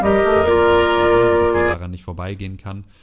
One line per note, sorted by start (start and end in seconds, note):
0.00 0.22 G3
0.00 0.45 G4
0.00 1.53 A#4
0.00 0.46 D#5
0.24 0.44 A3
0.44 1.73 A#3
0.44 1.74 F4
0.44 1.74 D5
1.53 1.74 G#4